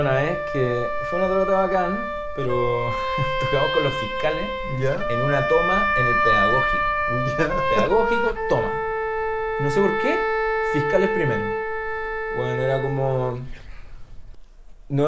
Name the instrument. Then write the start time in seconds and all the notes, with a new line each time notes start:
oboe
0.00 D5
2.47 C5
4.99 D5
7.49 C5
7.89 A#4
8.35 A4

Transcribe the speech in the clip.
una vez que fue una tocata bacán, pero tocamos con los fiscales ¿Ya? en una toma en el pedagógico. ¿Ya? Pedagógico, toma. No sé por qué, fiscales primero. Bueno, era como... No